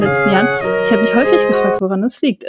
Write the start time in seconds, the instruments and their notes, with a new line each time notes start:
0.00 tuba C#3, trombone G#4, horn C#5, trumpet F5
0.33 trumpet F#5
0.60 tuba F#3, trombone A#4, trumpet D#5
1.21 tuba G#3, trombone G#4, horn C5
1.51 trombone F#4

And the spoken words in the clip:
letzten Jahren. Ich habe mich häufig gefragt, woran das liegt.